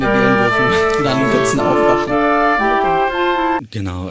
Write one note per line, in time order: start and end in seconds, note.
0.00 0.48 G3
0.00 0.52 A#4
0.00 1.04 D5
0.00 0.49 G5
0.48 1.00 A3
0.48 1.28 A4
0.48 1.55 E5
1.05 1.55 A2
1.05 1.57 C#5
1.28 1.54 G4
1.55 2.07 D3
1.55 2.07 F4
1.55 2.06 A4
1.55 2.07 D5
2.06 2.59 D4
2.06 2.59 A4
2.06 2.83 D5
2.06 2.58 F5
2.58 3.08 E4
2.58 3.11 G4
2.58 3.10 G5
2.83 3.59 C5
3.08 3.59 F4
3.08 3.34 F4
3.08 3.59 A5
3.34 3.59 E4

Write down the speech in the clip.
wir wählen dürfen, dann wird es ein Aufwachen. Unbedingt. Genau.